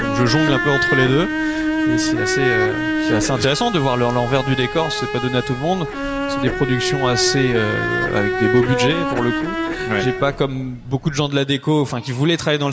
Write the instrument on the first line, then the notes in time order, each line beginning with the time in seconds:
cello
0.00 C#4
0.27 D#4
0.53 F4
1.08 D#4
2.15 F#4
2.68 D#4
3.26 G#4
5.92 C#4
6.50 F#4
7.55 F4
8.10 F#4
8.66 B3
8.90 C#4
9.18 D#4
9.45 E4
9.73 F#4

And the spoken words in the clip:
Donc, je jongle un peu entre les deux. Et c'est assez, euh, c'est assez intéressant de voir leur- l'envers du décor. C'est pas donné à tout le monde. C'est des productions assez euh, avec des beaux budgets pour le coup. Ouais. J'ai pas comme beaucoup de gens de la déco, enfin qui voulaient travailler dans le